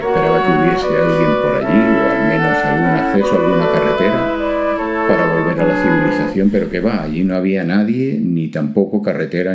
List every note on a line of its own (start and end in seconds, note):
0.00 0.39 A#3
0.00 1.61 F#4
0.00 0.79 C#5
0.00 0.81 F#5
0.43 0.81 F#3
0.81 1.60 B3
0.81 1.61 B4
0.81 1.60 D5
1.60 2.40 C#4
1.60 2.40 E4
1.60 3.18 A4
1.60 2.38 E5
2.38 2.79 D4
2.38 3.17 F#5
2.79 3.19 C#4
2.79 3.20 E4
3.18 3.58 B3
3.18 3.99 F#4
3.18 4.76 B4
3.18 3.96 D5
3.58 3.97 A3
3.96 4.77 G#3
3.96 5.56 E4
3.96 4.36 E5
4.38 4.77 D5
4.77 5.14 A3
4.77 5.56 A4
4.77 5.56 C#5
5.14 5.53 G#3
5.56 5.96 F#3
5.56 6.35 D4
5.56 6.35 G#4
5.56 6.35 B4
5.96 6.35 F3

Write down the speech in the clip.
esperaba que hubiese alguien por allí o al menos algún acceso alguna carretera, para volver a la civilización, pero que va, allí no había nadie ni tampoco carretera